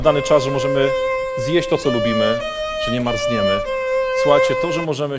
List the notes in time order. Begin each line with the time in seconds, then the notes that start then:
0.03 C5
1.83 D5
2.40 D#5
3.06 D5
3.64 C5